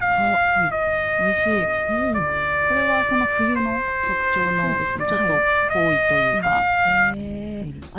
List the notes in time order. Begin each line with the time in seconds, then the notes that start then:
0.00 F5
0.70 D#5
2.13 D5
3.55 C5
4.99 D5
5.69 D#5
6.42 F5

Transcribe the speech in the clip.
あはい美味しい。うん。これはその冬の特徴そのちょっとはい。濃いというか、へえうん。